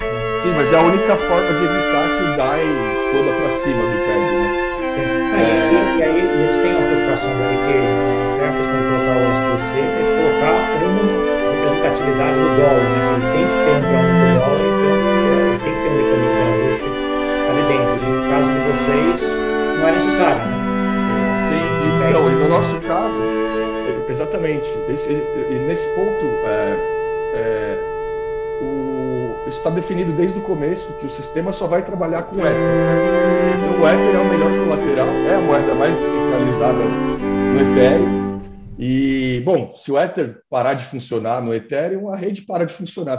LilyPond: <<
  \new Staff \with { instrumentName = "violin" } { \time 4/4 \tempo 4 = 50 e''4 f''4 g''4 a''4 | g''4 f''2 e''4 | f''4 d''4 e''4 f''8 e''8 | d''4 c''4 d''4 e''4 |
fis''4 e''2 cis''4 | d''1~ | d''2. c''4 | b'4 a'2 g'4 | }
  \new Staff \with { instrumentName = "violin" } { \time 4/4 cis''4 d''4 c''2~ | c''8 ais'8 a'4 g'2 | a'4. g'4. c''8 a'8 | b'4 a'4 g'2 |
fis'4 b'2 a'4~ | a'1~ | a'2. g'4~ | g'2 fis'4 d'4 | }
  \new Staff \with { instrumentName = "viola" } { \time 4/4 a'2 g'4 f'4 | e'4 f'4 d'4 c'4~ | c'4 d'4 c'2 | g'8 f'8 e'4 d'4 c'8 b8 |
a8 d'8 b4 g'4 e'4 | fis'1~ | fis'2. e'4 | d'4 e'4 d'8 c'8 b4 | }
  \new Staff \with { instrumentName = "cello" } { \time 4/4 a4 d'4 e'4 f'4 | c'4 d'4 b4 c'4 | a4 b4 c'8 b8 a8 f8 | g4 a4 b4 c'4 |
d'4 g4 e4 a4 | d1~ | d2. e8 fis8 | g4 c4 d4 g,4 | }
>>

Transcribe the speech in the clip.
É. Sim, mas é a única forma de evitar que o DAI exploda para cima do PEG, né? Sim. Ah, é... e, e, aí e eles têm uma preocupação daí que até a questão de colocar o SDC é de colocar uma representatividade do dólar, né? Que ele tem que ter um para um com o dólar, então ele tem que ter um mecanismo de ajuste ali dentro. Sim. No caso de vocês, não é necessário, né? Porque Sim. Então, e no nosso caso, exatamente. Esse, e nesse ponto, é, é, o, está definido desde o começo que o sistema só vai trabalhar com Ether. Então, o Ether é o melhor colateral, é a moeda mais descentralizada no Ethereum. E, bom, se o Ether parar de funcionar no Ethereum, a rede para de funcionar